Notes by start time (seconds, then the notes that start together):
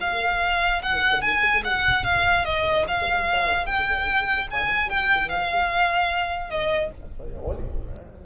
0.00 F5
0.82 F#5
1.21 G#5
1.64 F#5
2.04 F5
2.44 D#5
2.87 F5
3.66 G5
4.50 G#5
4.89 G5
5.28 F5
6.50 D#5